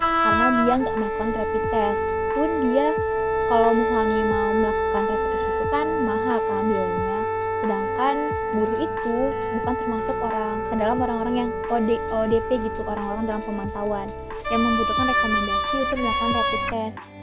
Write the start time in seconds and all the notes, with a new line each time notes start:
0.00 E4
0.79 A4
14.43 D5
15.95 C#5